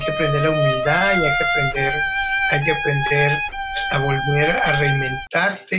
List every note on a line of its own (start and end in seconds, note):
0.00 0.85 D#5
0.85 1.73 F5
1.74 2.61 G5
2.61 3.49 G#5
3.52 5.27 G5